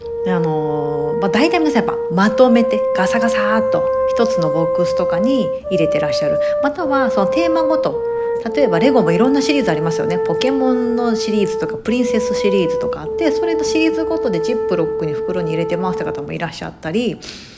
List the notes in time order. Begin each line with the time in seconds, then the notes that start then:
0.00 A#4
2.23 C5
5.63 D5
6.80 C5
7.90 A#4
8.44 A4
11.86 B4
13.02 A4